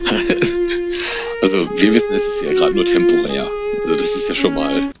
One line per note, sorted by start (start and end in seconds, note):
0.00 1.07 F4
1.07 1.62 A#4
1.65 2.45 G#4
2.45 2.72 F#4
2.72 3.27 F4
3.28 4.36 G#4
4.36 4.91 C#4